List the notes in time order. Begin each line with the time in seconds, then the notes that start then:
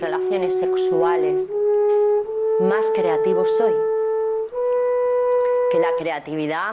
0.00 F#4
1.48 G#4
2.24 A4
4.51 B4